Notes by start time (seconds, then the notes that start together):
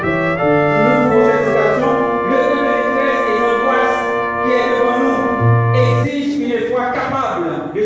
0.00 E3 G4 C#5 E5
0.36 D3 A4 D5 F5
1.08 A3 C#5 E5
1.44 G4
1.79 A#3 F4 D5
3.25 A#4
5.39 A#2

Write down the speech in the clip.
nous trouvons cette citation. Le temps de détresse et d'angoisse qui est devant nous exige une foi capable de